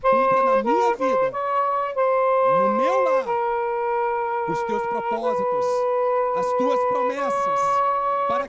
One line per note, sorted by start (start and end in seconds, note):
0.03 0.63 C5
0.63 0.96 A#4
0.98 1.31 C5
1.31 1.94 C#5
1.94 3.24 C5
3.24 5.20 A#4
5.21 7.14 B4
7.14 8.45 C#5